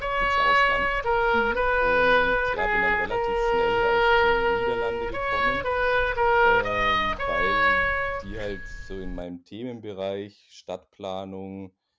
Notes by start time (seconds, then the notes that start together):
0.00 C#5
1.04 A#4
1.55 B4
2.56 G#4
3.10 A#4
5.12 C#5
5.64 B4
6.16 A#4
6.63 D#5
7.18 C#5